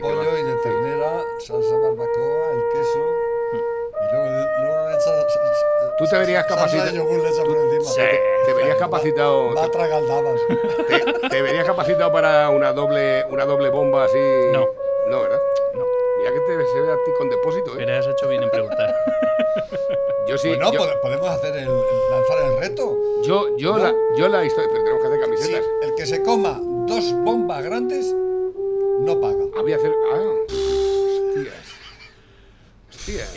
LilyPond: \new Staff \with { instrumentName = "horn" } { \time 4/4 \tempo 4 = 61 ais'4. a'8 ais'2 | dis''4 d''4 dis''4 ais'4 | c''4 ais'2~ ais'8 c''8 | d''4 dis''8 cis''8 c''4 cis''4 |
b'2 cis''4 dis''4 | cis''2 c''4 gis'4 | a'2~ a'8 g'8 f'4 | fis'4 g'4 a'4 g'4 | }